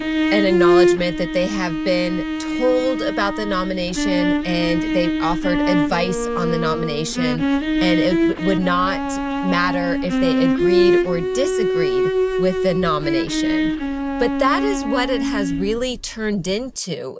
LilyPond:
\new Staff \with { instrumentName = "viola" } { \time 4/4 \tempo 4 = 122 dis'4 f'4 dis'2~ | dis'1 | d'4 dis'2 d'4 | ais2~ ais8 b8 cis'8 dis'8~ |
dis'8 e'8 dis'8 cis'2~ cis'8~ | cis'8 c'4 f'4 fis'4.~ | fis'2~ fis'8 e'8 dis'4 | cis'1 | }